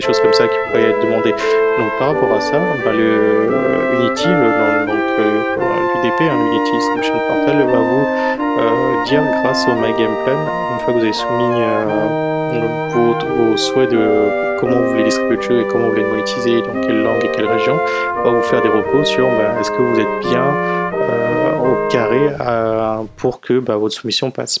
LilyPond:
<<
  \new Staff \with { instrumentName = "trumpet" } { \time 4/4 \tempo 4 = 86 e''2 c''4 d''4~ | d''4 e''4 f''4 g''4 | a''4 ais''4 g''4 a''4 | ais''4 a''4 ais''2~ |
ais''8 gis''8 g''2. | f''4 dis''4 d''2 | dis''4 f''4 d''4 dis''4 | c''4 d''4 dis''4 c''4 | }
  \new Staff \with { instrumentName = "horn" } { \time 4/4 c''4 b'4 a'4 g'8 a'8 | b'4 c''4 d''4 c''4~ | c''4 ais'2 c''4 | ais'4 dis''2. |
d''4 ais'2~ ais'8 c''8 | d''4 c''4 b'2 | c''2 ais'2 | gis'2 ais'4. gis'8 | }
  \new Staff \with { instrumentName = "trombone" } { \time 4/4 a'4 e'2 d'4 | g'2 a'4 g'4 | f'2 dis'2 | f'4 dis'8 f'8 g'4 f'8 dis'8 |
f'4 dis'4. f'8 g'4~ | g'1~ | g'4 f'2 dis'4~ | dis'4 f'4 dis'2 | }
  \new Staff \with { instrumentName = "tuba" } { \time 4/4 a4 gis4 a4 b4 | g4 c'4 d'4 e'4 | f'4 d'4 dis'8 d'8 c'4 | d'4 c'4 ais2~ |
ais4 dis2 dis'4 | b4 c'4 g2 | c'8 ais8 a4 ais8 gis8 g4 | gis8 g8 f4 g8 dis8 gis4 | }
>>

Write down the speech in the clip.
choses comme ça qui pourraient être demandées. Donc, par rapport à ça, bah, le Unity, donc l'UDP, hein, l'Unity Distribution Portal, va vous euh, dire grâce au My Game Plan, une fois que vous avez soumis euh, vos, souhaits de comment vous voulez distribuer le jeu et comment vous voulez le monétiser, dans quelle langue et quelle région, va vous faire des recos sur bah, est-ce que vous êtes bien euh, au carré euh, pour que bah, votre soumission passe.